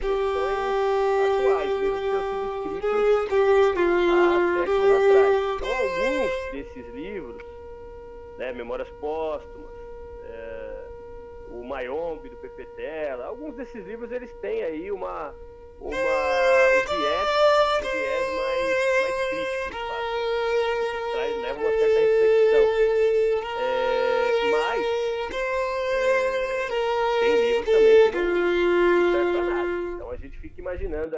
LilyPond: \new Staff \with { instrumentName = "violin" } { \time 4/4 \tempo 4 = 64 g'2. gis'8 g'8 | f'4 g'4 c''4 ais'4~ | ais'1~ | ais'1~ |
ais'4 c''4 d''4 c''4~ | c''4 ais'2 a'4~ | a'4 ais'2 c''4~ | c''8 ais'4 a'8 f'2 | }